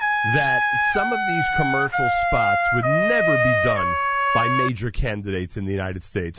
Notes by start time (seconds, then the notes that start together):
0.00 G#5
0.94 F#5
1.92 F5
2.82 D#5
3.76 C#5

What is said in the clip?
that some of these commercial spots would never be done by major candidates in the United States?